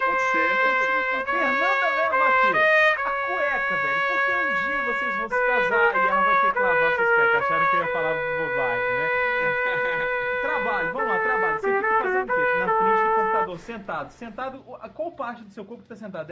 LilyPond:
\new Staff \with { instrumentName = "trumpet" } { \time 4/4 \tempo 4 = 142 c''2. cis''4~ | cis''4 c''4 dis''4 cis''4~ | cis''1~ | cis''8 b'4 ais'8 c''8 cis''4 b'8~ |
b'8 ais'4 cis''4 b'4.~ | b'1~ | b'2 a'4. g'8 | a'8 fis'8 b'4 a'2 | }